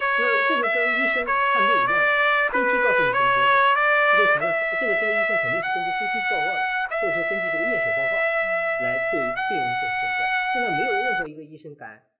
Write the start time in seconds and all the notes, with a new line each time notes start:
0.00 C#5
0.62 E5
1.26 C#5
1.87 D5
2.52 B4
3.13 C#5
3.75 D5
4.40 E5
5.62 F#5
6.90 E5
9.36 F#5